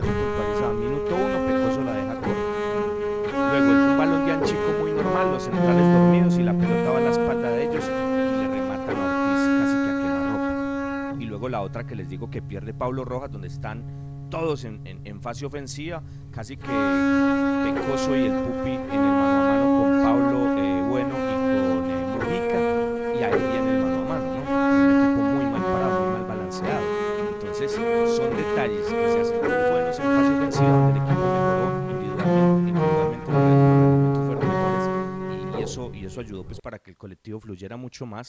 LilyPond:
\new Staff \with { instrumentName = "double bass" } { \time 4/4 \tempo 4 = 54 gis4 c'4 gis4 cis'4 | gis8 fis8 f4 ais4 c'4 | cis'2 cis2~ | cis2. cis'4 |
c'4 cis'2 c'4 | ais4 c'4 cis'4 fis4 | gis4 ais8 gis8 ais8 b8 cis'8 cis8 | fis4 f8 dis8 cis4 fis4 | }